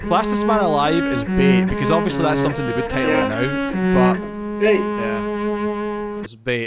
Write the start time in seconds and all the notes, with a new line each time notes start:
0.02 G#3
0.83 C#4
1.26 F#3
1.69 G#3
2.09 C#3
2.51 A#3
2.90 C4
3.33 C#4
3.73 F#3
4.15 G#3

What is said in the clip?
Fastest Man Alive is bait because obviously that's something they would title Yeah. it now. But Hey, yeah, is bait.